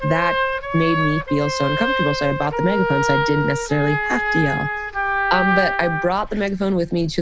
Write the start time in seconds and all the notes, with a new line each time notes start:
0.00 C5
0.61 C#5
1.26 C5
2.51 A#4
3.69 G#4
4.93 G4